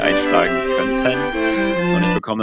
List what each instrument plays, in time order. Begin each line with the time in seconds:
0.00 cello B3, viola D4, violin G4 D5
0.25 violin E5
0.35 violin F5
0.44 viola C4, cello C4, violin E5
0.67 violin C5
0.90 violin G5
1.11 cello B3, viola D4
1.32 cello A3, viola E4, violin C5
1.55 cello G3
1.74 cello F3, viola F4, violin A5
1.98 viola D4, violin B4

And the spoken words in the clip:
einschlagen könnten. Und ich bekomme